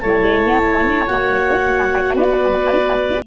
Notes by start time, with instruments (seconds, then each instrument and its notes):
0.00 tuba A3, viola E4, oboe C#5, clarinet A5
1.07 tuba A#3, viola F#4, clarinet F#5
2.13 tuba B3, oboe B4, clarinet D5